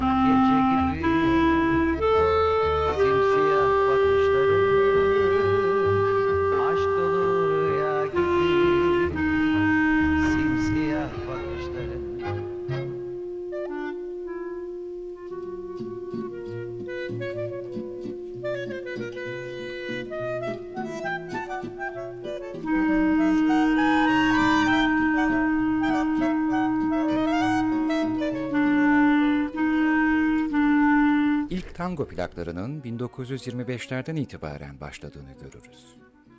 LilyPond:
\new Staff \with { instrumentName = "clarinet" } { \time 4/4 \tempo 4 = 61 c'4 e'4 a'4 g'4~ | g'1~ | g'16 f'4 dis'2 f'8.~ | f'1~ |
f'1~ | f'2. dis'4~ | dis'1~ | dis'4 d'4 dis'4 d'4 | }